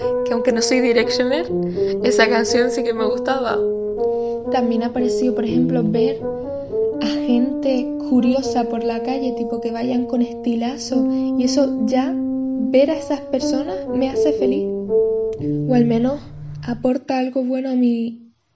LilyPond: \new Staff \with { instrumentName = "tuba" } { \time 4/4 \tempo 4 = 121 b4 ais4 b4 f8 g8 | gis4 ais4 b4 gis4 | ais4 b4 gis4 e4 | a8 b8 cis'8 a8 d'2~ |
d'8 c'8 ais2.~ | ais2 c'2~ | c'2 cis'4 d'8 cis'8 | b8 a8 g4 a4 d4 | }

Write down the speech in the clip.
que aunque no soy Directioner, esa canción sí que me gustaba. También ha parecido, por ejemplo, ver a gente curiosa por la calle, tipo que vayan con estilazo, y eso ya, ver a esas personas me hace feliz. O al menos aporta algo bueno a mi